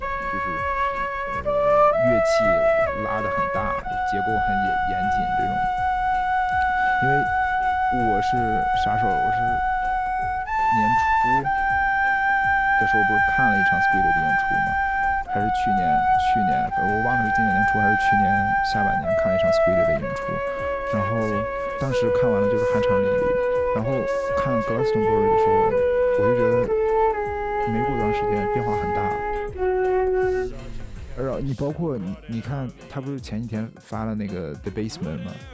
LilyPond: \new Staff \with { instrumentName = "flute" } { \time 4/4 \tempo 4 = 63 cis''4. d''8 e''4 cis''4 | fis''1~ | fis''2. a''4 | g''1 |
fis''4. g''2~ g''8 | e''4 cis''2 b'4~ | b'4 cis''4 a'4 b'4 | a'8 gis'2~ gis'8 fis'4 | }